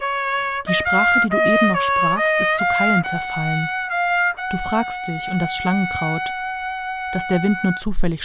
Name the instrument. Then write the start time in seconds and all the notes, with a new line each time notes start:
trumpet
0.00 C#5
0.66 D#5
0.85 F5
1.30 D#5
1.74 C#5
2.16 D#5
2.58 F5
3.03 F#5
3.90 F5
4.37 F#5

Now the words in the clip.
Die Sprache, die du eben noch sprachst, ist zu Keilen zerfallen. Du fragst dich und das Schlangenkraut, das der Wind nur zufällig